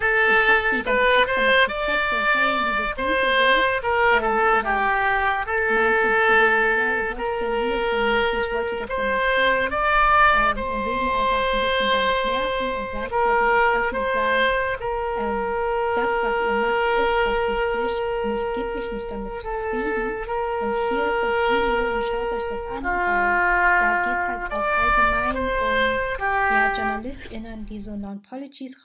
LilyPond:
\new Staff \with { instrumentName = "oboe" } { \time 4/4 \tempo 4 = 71 a'4 b'8 c''8 d''4. c''8~ | c''8 ais'8 a'8 g'4 a'4.~ | a'8 ais'2 c''4 d''8~ | d''8 c''2. ais'8~ |
ais'8 c''4 ais'2~ ais'8~ | ais'2. a'4 | ais'2. f'4~ | f'4 d''4 c''4 g'4 | }